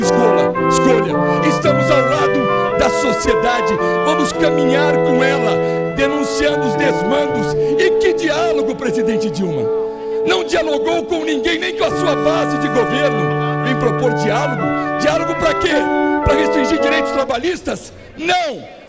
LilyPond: <<
  \new Staff \with { instrumentName = "trumpet" } { \time 4/4 \tempo 4 = 111 g'4 c''4 d''4 e''4 | d''4 e''4 c''4 d''4 | e''1 | fis''2 e''2~ |
e''1~ | e''2 d''2~ | d''2 fis''4 e''8 d''8 | e''4 fis''4 e''2 | }
  \new Staff \with { instrumentName = "horn" } { \time 4/4 d'4 g'4 a'8 b'8 c''4 | b'2 a'2 | gis'2. a'4~ | a'1~ |
a'1~ | a'1~ | a'1~ | a'8 g'8 fis'4 b'4 cis''4 | }
  \new Staff \with { instrumentName = "trombone" } { \time 4/4 b4 c'4 f4 g8 g'8~ | g'8 f'8 e'2 f'4 | b2. cis'4 | d'2 cis'2~ |
cis'1~ | cis'2 fis'2~ | fis'2 d'8 e'8 fis'4 | e'4 d'2 cis'4 | }
  \new Staff \with { instrumentName = "tuba" } { \time 4/4 f4 e4 d4 c4 | g4 gis4 a4 f4 | e2. a4 | d8 e8 fis8 d8 a2~ |
a1~ | a2 d2~ | d2. d'4 | cis'4 d'4 gis4 ais4 | }
>>